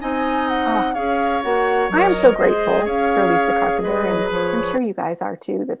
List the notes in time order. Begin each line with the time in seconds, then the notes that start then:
0.00 C4 D#4 D#5 G#5
0.48 F#5
0.94 C#4 G#4 C#5 F5
1.42 A#3 F#4 F#5
1.89 F#3 A#4 D#5
2.38 G#3 G#4 C5
2.84 C#4 C#5 F5
3.81 G#3 B4 D#5
4.07 F#3
4.30 F3 C#5